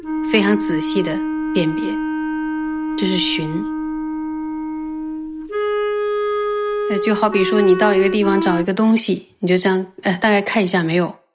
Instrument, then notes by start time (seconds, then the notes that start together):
clarinet
0.00 D#4
5.48 G#4
7.28 F#4
8.18 E4